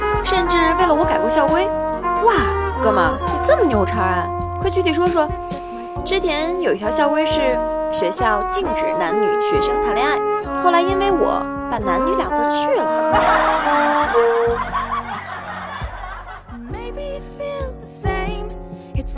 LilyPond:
\new Staff \with { instrumentName = "trombone" } { \time 4/4 \tempo 4 = 132 gis'8 fis'8 f'4 dis'2~ | dis'8 f'8 g'4 c'4 f'4~ | f'1~ | f'2. dis'4~ |
dis'2 fis'4 dis'4 | gis'2. cis'4~ | cis'2 c'4 d'4 | dis'2 d'4 ais4 | }